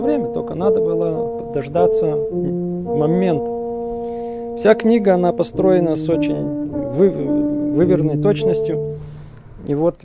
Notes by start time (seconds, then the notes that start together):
0.00 A#3
0.60 A3
1.13 A#3
1.76 A3
2.30 F3
2.85 A#3
5.54 D#3
6.11 D4
6.72 C#4
7.25 D4
7.82 D3
8.39 A3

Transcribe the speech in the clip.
время, только надо было дождаться момента. Вся книга, она построена с очень вы, выверенной точностью. И вот